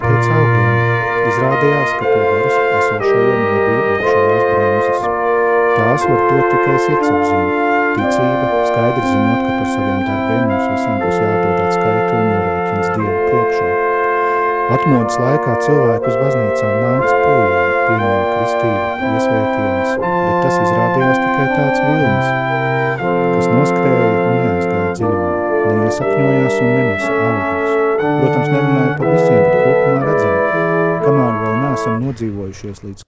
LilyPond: <<
  \new Staff \with { instrumentName = "trumpet" } { \time 4/4 \tempo 4 = 60 d''4. dis''8 f''4 dis''4~ | dis''4 d''4 c''4 f''4 | g''2~ g''8 f''4.~ | f''4 c''2 d''4 |
e''4 f''4 g''2 | a''4 g''2 f''4~ | f''4 d''4 e''2 | fis''4 e''4 d''4 cis''4 | }
  \new Staff \with { instrumentName = "horn" } { \time 4/4 ais'2 c''4 ais'4 | c''4 ais'4 a'2 | d''4 c''2.~ | c''2. ais'4 |
c''2 d''4 c''4~ | c''2~ c''8 ais'8 a'4~ | a'4 f'4 ais'4 a'4~ | a'4 gis'8 a'8 b'8 gis'8 a'4 | }
  \new Staff \with { instrumentName = "trombone" } { \time 4/4 f'2. g'4 | f'1~ | f'2 e'4 a'4~ | a'4 f'2. |
g'4 f'2 e'4 | f'4. d'8 e'4 c'4~ | c'4 d'2 cis'4 | d'8 cis'8 b4 e'2 | }
  \new Staff \with { instrumentName = "tuba" } { \time 4/4 ais,4 ais4 a4 g4 | a4 ais4 f'4 d'4 | c'8 ais8 c'2 f4~ | f4 a2 ais4~ |
ais4 a4 ais4 c'4 | f4 c'4 c4 f4~ | f4 ais8 a8 g4 a4 | d4 e8 fis8 gis8 e8 a4 | }
>>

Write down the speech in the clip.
pēc augļiem, Izrādījās, ka pie varas esošajiem nebija iekšējās bremzes. Tās var dot tikai sirdsapziņa, ticība, skaidri zinot, ka par saviem darbiem mums visiem būs jādod atskaita un norēķins Dieva priekšā. Atmodas laikā cilvēku uz baznīcām nāca pūļiem, pieņēma kristību, iesvētījās, bet tas izrādījās tikai tāds vilnis, kas noskrēja un neaizgāja dziļumā, neiesakņojās un nenesa augļus. Protams, nerunāja par visiem, bet kopumā redzam, Kamēr vēl neesam nodzīvojušies līdz